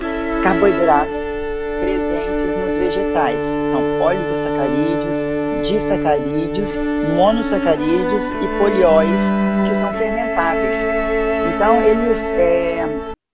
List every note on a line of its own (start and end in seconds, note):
0.00 1.07 C#4
0.00 1.07 E4
0.00 7.79 A4
0.00 1.08 E5
1.08 3.22 D4
1.08 9.91 D4
1.08 8.85 F#5
3.22 6.69 D3
6.69 7.23 D4
7.27 7.76 C#4
7.76 8.30 B3
7.76 9.93 B4
8.33 8.86 A3
8.87 9.92 G3
8.87 13.14 E5
9.91 13.14 A3
9.91 13.13 C#4
9.91 13.14 A4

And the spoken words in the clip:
carboidratos presentes nos vegetais. São oligosacarídeos, disacarídeos, monossacarídeos e polióis, que são fermentáveis. Então, eles é,